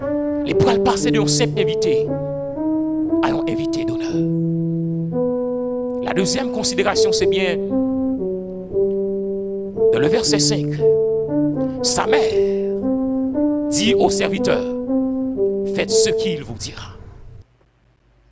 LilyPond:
\new Staff \with { instrumentName = "tuba" } { \time 4/4 \tempo 4 = 117 d'4 g4 d4 a4 | cis'4 dis'4 e'2 | e2 b2~ | b4. a8 g4 c'4 |
fis4 g2 a4 | d4 a4 d'8 c'8 b8 a8 | g4 c'4 d'4 g4 | b4 c'4 g4 a4 | }